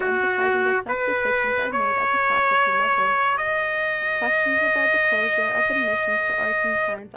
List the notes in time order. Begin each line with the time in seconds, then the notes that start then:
0.00 F#4
0.88 B4
1.72 C#5
3.37 D#5